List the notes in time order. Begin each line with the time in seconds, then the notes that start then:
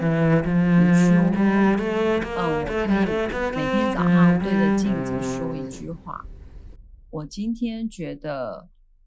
0.00 E3
0.44 F3
1.35 G3
1.78 A3
2.23 A#3
2.68 A3
2.88 G3
3.06 A3
3.32 B3
3.53 C4
3.97 F3
4.41 G3
4.84 C3